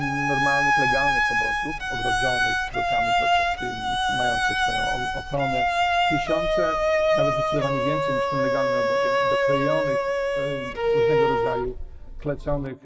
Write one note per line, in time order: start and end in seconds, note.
0.00 1.79 G#5
1.80 2.69 F#5
2.73 3.56 F5
3.56 5.35 F#5
5.39 6.26 F5
6.26 7.61 D#5
7.61 10.74 C#5
10.75 11.64 A#4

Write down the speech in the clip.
normalnych, legalnych obozów, ogrodzonych drutami kolczastymi, mających swoją ochronę, tysiące, nawet zdecydowanie więcej niż w tym legalnym obozie, doklejonych e, różnego rodzaju, kleconych